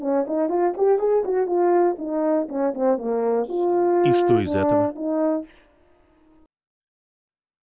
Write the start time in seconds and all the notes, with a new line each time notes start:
0.00 C#4
0.27 D#4
0.49 F4
0.77 G4
0.98 G#4
1.24 F#4
1.46 F4
1.98 D#4
2.48 C#4
2.74 C4
2.98 A#3
3.48 F4
4.44 D4
4.95 D#4